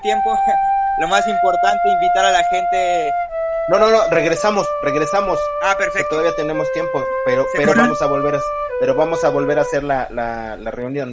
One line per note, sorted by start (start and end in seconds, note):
0.00 1.08 G5
1.08 3.26 F5
3.27 4.34 E5
4.34 6.53 D5
6.53 7.62 C5
7.62 8.69 D5
8.69 9.78 B4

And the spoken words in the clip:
tiempo. Lo más importante, invitar a la gente. No, no, no, regresamos, regresamos. Ah, perfecto. todavía tenemos tiempo, pero, pero vamos a volver a, pero vamos a volver a hacer la, la, la reunión,